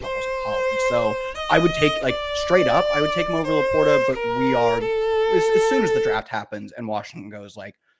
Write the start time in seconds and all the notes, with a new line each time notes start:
0.03 C5
1.34 D#5
2.07 D5
3.44 C5
4.14 A#4
4.81 A4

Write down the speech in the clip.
How it was in college. So I would take like straight up, I would take him over LaPorta, but we are as, as soon as the draft happens and Washington goes like,